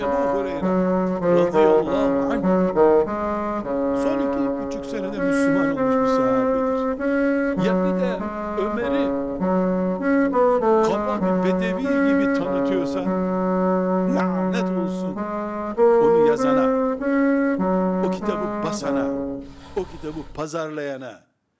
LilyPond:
\new Staff \with { instrumentName = "bassoon" } { \time 4/4 \tempo 4 = 99 cis4 fis4 f8 dis8 cis4 | fis8 dis8 gis4 cis2~ | cis8 cis'4 c'2 cis'8~ | cis'8 fis4 gis4 cis4 fis8~ |
fis8 cis'8 b8 a8 gis8 fis4 cis'8~ | cis'8 cis4 fis2~ fis8~ | fis4 gis4 ais4 c'4 | cis'4 fis4 gis4 cis4 | }